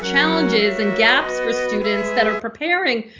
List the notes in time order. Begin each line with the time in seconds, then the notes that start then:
0.00 F#3 C#4 A#4 F#5
0.58 A#3 F#4 C#5 E5
1.19 B3 B4 D#5
1.81 G#3 G#4 E5